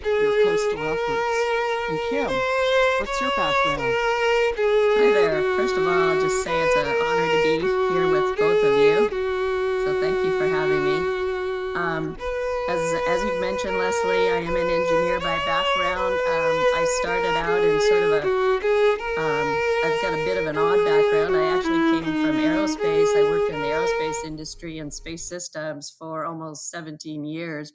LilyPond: \new Staff \with { instrumentName = "violin" } { \time 4/4 \tempo 4 = 79 gis'4 ais'2 c''4 | cis''4 ais'4 gis'4 fis'4~ | fis'8 b'8 ais'4 fis'4 gis'4 | fis'1 |
b'2 ais'4 b'4 | cis''4 b'4. ais'8 gis'4 | fis'8 gis'8 ais'2 gis'4 | fis'8 e'8 dis'4 gis'4 ais'4 | }